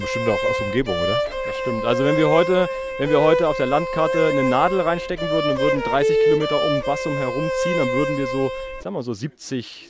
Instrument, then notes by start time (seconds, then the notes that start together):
violin
0.00 C5
0.85 D5
1.30 C5
3.04 B4
3.44 C5
5.17 D5
5.56 C5
5.77 A#4
5.99 A4
6.40 D5
6.82 C5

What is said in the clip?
bestimmt auch aus Umgebung, oder? Das stimmt. Also wenn wir heute, wenn wir heute auf der Landkarte eine Nadel reinstecken würden und würden 30 Kilometer um Bassum herumziehen, dann würden wir so, ich sag mal so 70,